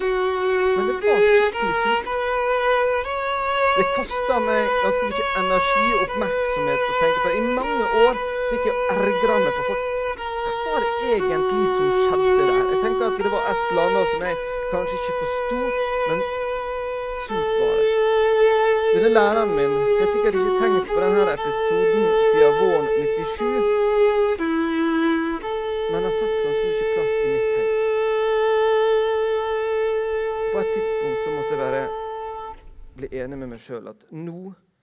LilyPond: \new Staff \with { instrumentName = "violin" } { \time 4/4 \tempo 4 = 59 fis'4 gis'8 ais'8 b'4 cis''4 | b'4 cis''4 b'4. ais'8 | b'2 ais'4 fis'4~ | fis'4 ais'4 b'2~ |
b'4 a'2 gis'4 | fis'8 gis'8 a'2 gis'4 | e'4 a'2.~ | a'1 | }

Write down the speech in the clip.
Men det var skikkelig surt. Det kosta meg ganske mye energi og oppmerksomhet å tenke på det. I mange år så gikk jeg og ergra meg på folk. Hva var det egentlig som skjedde der? Jeg tenker at Det var et eller annet som jeg kanskje ikke forsto, men surt var det. Denne læreren min har sikkert ikke tenkt på denne episoden siden våren 97, men har tatt ganske mye plass i mitt hode. På et tidspunkt så måtte jeg bare bli enig med meg sjøl at nå